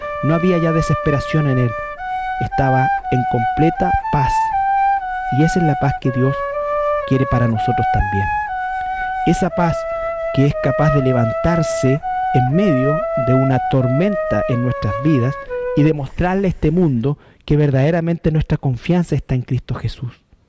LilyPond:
\new Staff \with { instrumentName = "flute" } { \time 4/4 \tempo 4 = 120 d''1 | fis''4 g''4 fis''4. g''8 | a''4 g''4 fis''2 | cis''4 d''4 cis''4 fis''4 |
gis''4 fis''2 e''4~ | e''4 dis''4 e''2 | fis''4 dis''4 e''4 fis''8 e''8 | dis''4 cis''2 b'4 | }